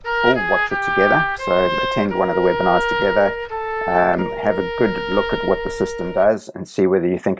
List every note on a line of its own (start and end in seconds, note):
0.04 0.35 A#4
0.35 0.70 G#4
0.70 1.38 G4
1.38 2.08 C5
2.09 3.49 A#4
3.49 4.17 A4
4.17 6.26 A#4